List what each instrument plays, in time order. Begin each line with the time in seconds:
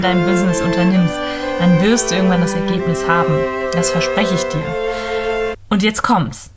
0.00 cello A3, viola F4, violin C5 F5
0.48 viola E4, violin A5
0.91 cello B3, violin D5 G5
0.97 viola D4
1.40 violin C5
1.87 cello A3, viola G4, violin B4
2.32 cello G3
2.77 cello C4, violin C5 E5
3.69 cello B3
4.59 cello A3, viola A4, violin F5